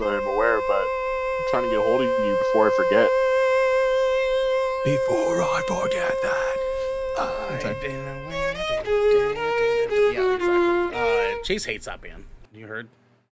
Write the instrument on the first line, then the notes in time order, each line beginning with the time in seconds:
violin
0.00 C5
8.30 C#5
8.54 D#5
8.85 G#4
9.35 A#4
9.89 G#4
10.15 F#4
10.39 F4
10.92 A#4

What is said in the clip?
I'm aware, but I'm trying to get a hold of you before I forget. Before I forget that. I've Okay. Yeah, exactly. Uh, Chase hates that band. You heard?